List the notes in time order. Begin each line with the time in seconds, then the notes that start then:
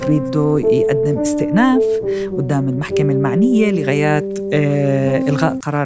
0.00 C4
0.61 A3
1.15 D4
1.73 A3
2.02 G3
2.29 F#3
2.89 G3
5.04 C4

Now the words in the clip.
بده يقدم استئناف قدام المحكمة المعنية لغاية آه، إلغاء قرار